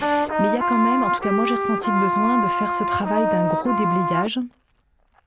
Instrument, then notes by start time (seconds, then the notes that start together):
trombone
0.00 D4
0.29 D#4
0.60 F4
1.21 G4
1.82 F4
3.04 D#4
3.65 F4